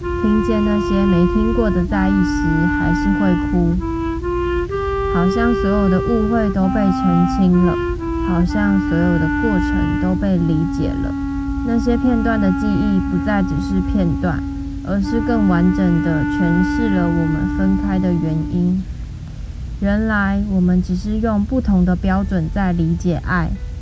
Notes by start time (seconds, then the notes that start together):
0.00 F4
1.87 D4
3.77 E4
4.20 F4
4.68 G4
6.58 C4
7.50 F4
7.96 E4
8.46 D4
10.30 C#4
15.00 D4